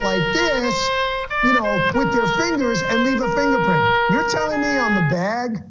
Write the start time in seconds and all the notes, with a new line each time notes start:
0.00 A#4
0.62 C5
1.29 D5
1.63 C5
1.93 A#4
2.60 C5
3.21 A#4
4.50 G#4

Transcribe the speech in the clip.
like this you know, with their fingers and leave a fingerprint. You're telling me on the bag,